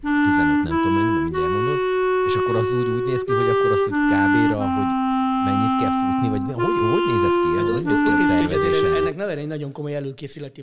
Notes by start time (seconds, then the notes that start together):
0.03 D4
0.67 E4
1.30 F#4
3.26 G4
3.90 D4
4.57 C4
6.56 F4
7.83 D4
8.50 G4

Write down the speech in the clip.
5-15, nem tudom mennyi, mert mindjárt elmondod, és akkor az úgy, úgy néz ki, hogy akkor azt úgy kb-ra, hogy mennyit kell futni, vagy hogy, hogy néz ez ki? Ez hogy néz ki úgy néz ki, hogy azért ennek nem egy nagyon komoly előkészületi